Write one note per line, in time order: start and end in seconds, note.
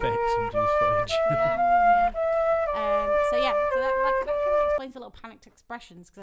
0.00 0.51 A#4
0.53 1.06 D5
1.09 1.56 E5
1.56 2.09 F5
2.14 2.66 E5
2.66 3.70 D5
3.70 4.23 C5
4.26 4.78 D5